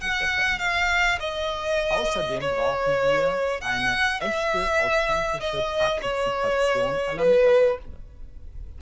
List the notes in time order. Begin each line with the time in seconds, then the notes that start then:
0.00 F#5
0.59 F5
1.19 D#5
2.40 C#5
3.61 F#5
4.20 E5
5.40 D#5
6.01 C#5
7.18 B4